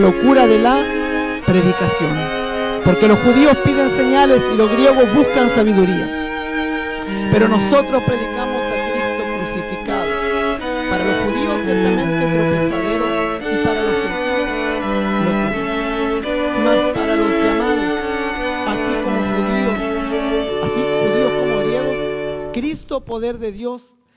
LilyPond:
<<
  \new Staff \with { instrumentName = "violin" } { \time 4/4 \tempo 4 = 85 cis''4 gis''4 fis''2 | f''4 fis''4 dis''4. f''8 | g''2 ais''4 gis''4~ | gis''2 e''4 fis''4 |
gis''2 e''4 fis''4~ | fis''4 e''2 d''4 | e''4 fis''2 e''4~ | e''8 d''2.~ d''8 | }
  \new Staff \with { instrumentName = "violin" } { \time 4/4 gis'2 cis''4 dis''4 | cis''2 dis''8 cis''8 b'4 | ais'2. c''4~ | c''2 gis'4 b'4~ |
b'8 a'8 b'4 cis''4 a'4 | b'2 a'4 b'4 | a'2 b'2 | a'1 | }
  \new Staff \with { instrumentName = "viola" } { \time 4/4 f'4 dis'4 ais'4 gis'4~ | gis'4 fis'4. g'8 gis'4 | dis'1~ | dis'2 cis'4 dis'4 |
e'2. d'4~ | d'2 cis'4 d'4 | e'4 d'2. | cis'4 fis'2. | }
  \new Staff \with { instrumentName = "cello" } { \time 4/4 cis'4 c'4 ais4 c'4 | cis'8 b8 ais4 b8 ais8 b8 cis'8 | dis'2 g4 gis4~ | gis2 cis'4 b8 a8 |
gis8 fis8 e4 a4 d'8 cis'8 | b8 a8 g4 a4 b4 | cis'4 d'8 cis'8 b8 a8 g4 | a4 d2. | }
>>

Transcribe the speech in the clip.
locura de la predicación. Porque los judíos piden señales y los griegos buscan sabiduría. Pero nosotros predicamos a Cristo crucificado para los judíos ciertamente tropezadero y para los gentiles locura. Mas para los llamados, así como judíos, así judíos como griegos, Cristo poder de Dios